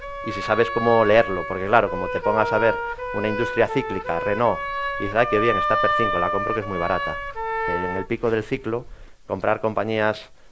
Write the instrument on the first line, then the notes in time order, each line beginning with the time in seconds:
oboe
0.00 C#5
1.85 B4
2.22 A#4
2.97 B4
3.68 A4
4.04 B4
4.44 C#5
5.15 D5
6.60 C#5
7.35 A4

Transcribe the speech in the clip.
Y si sabes cómo leerlo, porque claro, como te pongas a ver una industria cíclica, Renault, y dices, ay, qué bien, está PER 5, la compro que es muy barata. en el pico del ciclo, comprar compañías